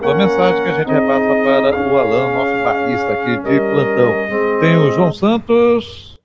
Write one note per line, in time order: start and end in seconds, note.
0.00 0.85 A#3
0.00 0.84 C#4
0.00 0.86 A#4
0.00 0.87 F#5
0.84 1.71 C4
0.84 1.70 D#4
0.84 3.43 G#4
0.84 1.71 D#5
1.71 4.29 C#4
1.71 3.44 C#4
1.71 3.43 F5
3.43 4.29 G3
3.43 4.29 A#4
3.43 5.16 D#5
4.29 5.14 G#3
4.29 5.14 C4
4.29 5.15 G#4